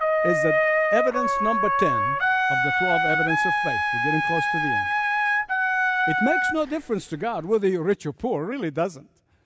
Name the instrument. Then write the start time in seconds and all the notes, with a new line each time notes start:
trumpet
0.00 D#5
1.13 C#5
2.20 F#5
3.27 G#5
5.48 F#5